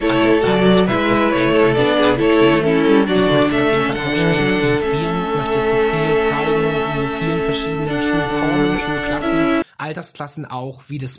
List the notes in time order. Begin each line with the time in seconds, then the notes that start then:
0.00 A3 E4 A4 C#5
0.41 F#3 F#4 D5
0.86 G#3 E4 B4 E5
1.31 A3 C#5
1.52 A4
1.73 B3 D4 D5
1.97 G#4
2.16 A3 E4 A4 C#5
2.63 C#4 E4 A4
2.87 G3
3.06 F#3 D4 F#4 D5
3.26 D3
3.51 A3 A4 E5
3.73 C#4
3.93 D3 D4 F#5
4.16 E3
4.39 F#3
4.59 D3
4.81 A3 C#4 E5
7.87 D4 F#5
8.30 D3
8.78 D4
9.21 C#4 E4 E5